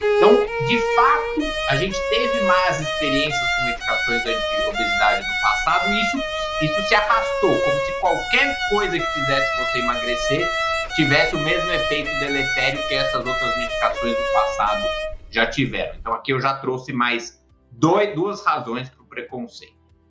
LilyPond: \new Staff \with { instrumentName = "violin" } { \time 4/4 \tempo 4 = 127 gis'4 ais'2 dis''4 | cis''2 dis''4 f''4 | fis''4 dis''4 f''4 fis''4 | f''4 dis''2 cis''4~ |
cis''4 fis''2 e''4~ | e''4 dis''4 e''4 fis''4 | dis''4. e''8 fis''4 dis''4 | e''4 dis''8 cis''4. dis''4 | }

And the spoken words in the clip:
Então, de fato, a gente teve más experiências com medicações anti-obesidade no passado e isso, isso se arrastou, como se qualquer coisa que fizesse você emagrecer tivesse o mesmo efeito deletério que essas outras medicações do passado já tiveram. Então, aqui eu já trouxe mais dois, duas razões para o preconceito.